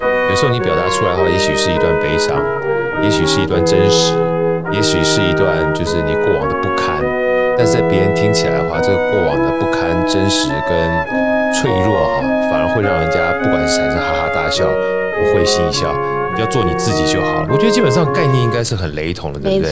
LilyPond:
<<
  \new Staff \with { instrumentName = "trumpet" } { \time 4/4 \tempo 4 = 103 dis''4 cis''4 dis''4 b'4 | ais'2 gis'2 | ais'2 b'4 cis''4 | dis''4 e''2 fis''4 |
gis''2 a''4 gis''4 | ais''4 gis''4 f''4 fis''4 | f''4 dis''2 cis''4~ | cis''4 dis''4 c''4 cis''4 | }
  \new Staff \with { instrumentName = "horn" } { \time 4/4 b'4 ais'2~ ais'8 gis'8~ | gis'8 g'16 f'16 g'4 gis'2 | g'2 gis'4 fis'4~ | fis'4 gis'2 b'4~ |
b'2 cis''4 dis''4 | cis''4 dis''4 cis''4 dis''4 | cis''2 c''4 gis'4 | ais'2 gis'2 | }
  \new Staff \with { instrumentName = "trombone" } { \time 4/4 fis'4. f'8 dis'2 | e'8 ais8 dis'8 cis'8 b2 | dis'2. cis'4 | b2. dis'4 |
e'2. dis'4 | fis'8 f'8 dis'4 gis'2~ | gis'4 ais'4 gis'8 fis'8 f'4 | fis'4. f'8 dis'4 f'4 | }
  \new Staff \with { instrumentName = "tuba" } { \time 4/4 b4 fis4 g4 gis4 | cis4 dis4 e2 | dis2 gis4 ais4 | b4 e2 b4 |
e'4 dis'4 cis'4 c'4 | ais4 c'4 cis'4 c'4 | cis'4 fis4 gis4 cis4 | fis8 f8 dis4 gis4 cis4 | }
>>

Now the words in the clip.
有时候你表达出来的话，也许是一段悲伤。也许是一段真实，也许是一段就是你过往的不堪，但是在别人听起来的话，这个过往的不堪、真实跟脆弱哈，反而会让人家不管是产生哈哈大笑或会心一笑。你就要做你自己就好了。我觉得基本上概念应该是很雷同的，对不对？